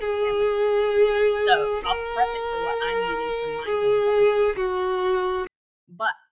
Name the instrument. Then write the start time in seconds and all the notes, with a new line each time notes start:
violin
0.00 G#4
1.83 A#4
3.64 G#4
4.56 F#4